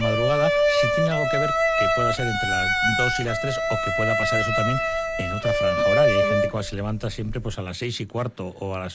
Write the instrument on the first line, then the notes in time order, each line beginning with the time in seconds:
violin
0.00 D5
1.11 E5
2.16 F#5
3.27 E5
5.43 D5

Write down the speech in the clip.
madrugada, si tiene algo que ver que pueda ser entre las 2 y las 3 o que pueda pasar eso también en otra franja horaria. Hay gente que se levanta siempre pues a las 6 y cuarto o a las